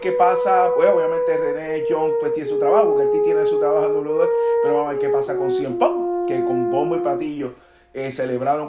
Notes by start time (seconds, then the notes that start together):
0.00 B4
1.64 A#4
2.43 G#4
4.05 A#4
4.87 G#4
5.26 F#4
5.68 F4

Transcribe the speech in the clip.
qué pasa. Pues obviamente René John pues tiene su trabajo, porque él tiene su trabajo en WWE. Pero vamos a ver qué pasa con Cien Pong, que con bombo y platillo eh, celebraron